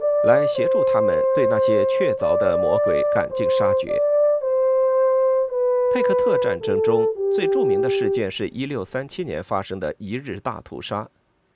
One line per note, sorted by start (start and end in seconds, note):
0.00 0.54 D5
0.54 2.19 C5
2.19 3.29 D5
3.30 3.85 C5
3.87 4.41 D5
4.41 5.48 C5
5.48 6.59 B4
6.60 7.15 A4
7.15 8.25 G4